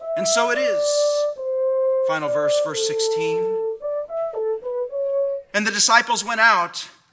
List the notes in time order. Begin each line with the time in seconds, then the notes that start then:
0.00 E5
0.54 D5
1.36 C5
2.20 D5
2.70 A4
3.80 D5
4.09 E5
4.33 A4
4.62 B4
4.89 C#5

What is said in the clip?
And so it is. Final verse, verse 16. And the disciples went out